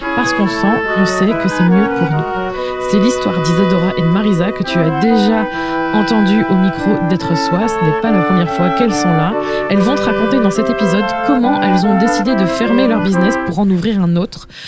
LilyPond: <<
  \new Staff \with { instrumentName = "flute" } { \time 4/4 \tempo 4 = 142 cis''2 dis''4 e''8 gis''8 | fis''2 dis''2~ | dis''2. e''8 fis''8~ | fis''8 g''2.~ g''8~ |
g''4 a''2 fis''4 | g''4 fis''4 d''2~ | d''4 e''4 f''4 g''4 | f''4 e''4 d''4 c''4 | }
  \new Staff \with { instrumentName = "oboe" } { \time 4/4 gis'4 a'2 b'4 | cis''8 b'8 ais'4 b'2~ | b'2. g'8 c''8 | b'1~ |
b'4 a'4 cis''4 d''4 | e''4 d''4 a'4 b'4~ | b'4 c''2 b'4 | a'4 g'8 c''4 b'8 g'4 | }
  \new Staff \with { instrumentName = "clarinet" } { \time 4/4 e'2 fis'4 e'8 dis'8 | cis'4 fis'2.~ | fis'2. e'4 | dis'4 e'2.~ |
e'2 a'2~ | a'2 fis'4 g'4~ | g'2 a'4 d'4 | c'8 d'8 e'8. f'16 g'8 d'8 e'4 | }
  \new Staff \with { instrumentName = "bassoon" } { \time 4/4 cis'8 b8 a4 gis8 fis8 gis4 | ais4 gis8 fis8 b2~ | b2. c'4 | b4 e2 e'4 |
d'4 cis'4 a4 d'4 | cis'4 d'4 d4 g4~ | g4 c'8 b8 a4 g4 | a8 b8 c'4 g4 c'4 | }
>>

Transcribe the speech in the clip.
parce qu'on sent, on sait que c'est mieux pour nous. C'est l'histoire d'Isadora et de Marisa que tu as déjà entendu au micro d'être soi. Ce n'est pas la première fois qu'elles sont là. Elles vont te raconter dans cet épisode comment elles ont décidé de fermer leur business pour en ouvrir un autre,